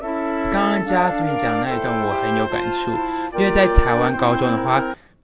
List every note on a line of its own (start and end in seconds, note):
0.00 0.82 C#4
0.00 0.84 E4
0.00 1.25 A4
0.00 0.83 E5
0.84 1.24 D4
0.84 1.68 D4
0.84 1.65 F5
1.24 1.65 A#4
1.24 1.66 D5
1.65 2.49 E4
1.65 2.07 A4
1.65 3.30 C5
1.65 2.47 G5
2.09 2.48 G4
2.48 2.89 F4
2.48 3.31 F4
2.48 3.32 A5
2.89 3.30 E4
3.31 4.13 A#3
3.31 3.90 F4
3.31 4.12 D5
3.31 4.94 G5
3.90 4.11 D4
4.12 4.94 C4
4.12 4.94 E4
4.12 4.53 C5
4.54 4.94 A#4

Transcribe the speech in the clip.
刚刚 Jasmine 讲那一段我很有感触，因为在台湾高中的话，